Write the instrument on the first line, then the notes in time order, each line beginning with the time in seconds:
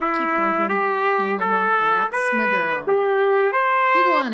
trumpet
0.00 E4
0.68 G4
1.39 A4
2.12 B4
2.87 G4
3.52 C5